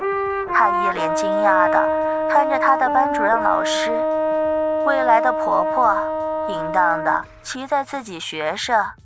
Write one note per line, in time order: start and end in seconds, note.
0.00 0.47 G4
0.47 0.95 F4
0.96 2.84 D#4
2.84 3.32 D4
3.32 7.22 D#4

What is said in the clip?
她一脸惊讶的看着她的班主任老师，未来的婆婆，淫荡的骑在自己学生